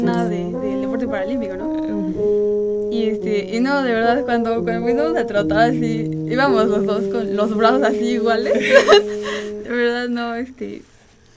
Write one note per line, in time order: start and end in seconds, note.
0.01 0.52 F3
0.52 1.06 C4
1.06 1.59 C#4
1.59 2.13 D#4
2.16 3.20 G#3
3.20 4.01 F#3
4.03 4.29 B3
4.29 4.56 A#3
4.57 4.81 F3
4.81 5.34 A#3
5.36 6.43 D#3
6.45 7.51 G3
7.51 9.66 G#3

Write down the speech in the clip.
nada de, del deporte paralímpico, ¿no? Y este, y no, de verdad, cuando, cuando empezamos a trotar así, íbamos los dos con los brazos así iguales. de verdad, no, este,